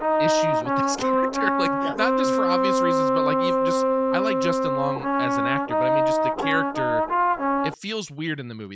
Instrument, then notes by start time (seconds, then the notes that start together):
trombone
0.00 D#4
0.64 C#4
0.99 C4
1.31 C#4
1.96 C4
5.03 C#4
5.69 D#4
6.41 C#4
6.74 D#4
7.09 F4
7.38 C#4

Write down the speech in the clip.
issues with this character like yes, not just yes. for obvious reasons but like even just i like justin long as an actor but i mean just the character it feels weird in the movie.